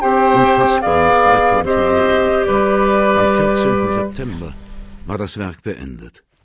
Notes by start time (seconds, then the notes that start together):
0.00 C4 G4 C5 G5
0.81 B3 G#4 D5 F5
1.63 C4 G4 C5 D#5
2.44 G3 B4 D5